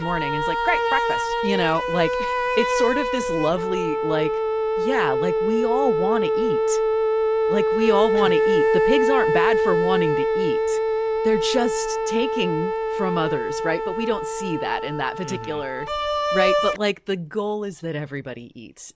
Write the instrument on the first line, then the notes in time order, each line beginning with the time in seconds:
violin
0.00 A#4
1.74 B4
3.55 A4
15.87 D5